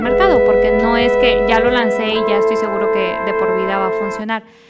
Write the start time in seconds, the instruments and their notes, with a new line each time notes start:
0.00 tuba G#3, trombone B3, horn B4, trumpet E5
2.12 tuba A3, trombone E4, horn A4, trumpet C5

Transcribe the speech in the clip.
mercado, porque no es que ya lo lancé y ya estoy seguro que de por vida va a funcionar.